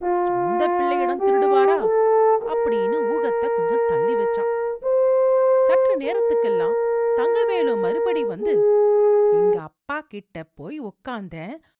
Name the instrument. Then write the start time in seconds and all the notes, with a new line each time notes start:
horn
0.01 F4
1.18 G4
1.80 A4
2.41 A#4
4.82 C5
6.03 A#4
8.38 G#4